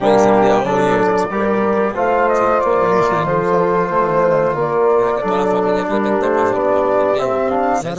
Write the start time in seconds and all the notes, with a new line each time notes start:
0.00 G3 A#3 D4 G4
0.63 F#3 D4 A4 D5
1.29 G3 G4 A#4
1.93 A3 F4 C5 F5
2.28 D#5
2.60 A#3 D5
2.92 A#4
3.24 F3 A4 C5
3.89 A3 C5
4.54 A#3 A#4 D5
5.20 F#3 D4 A4
5.87 G3 G4 A#4
6.19 A3 C5
6.53 B3 D5
7.18 C4 E5
7.49 D4 F5